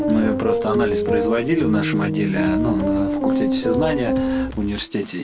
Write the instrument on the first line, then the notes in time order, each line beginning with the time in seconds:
tuba
0.00 D4
0.22 C4
0.44 A#3
0.66 G#3
1.06 A#3
1.48 D#3
2.35 D#4
2.79 D4
3.19 C4
3.62 B3
4.05 C4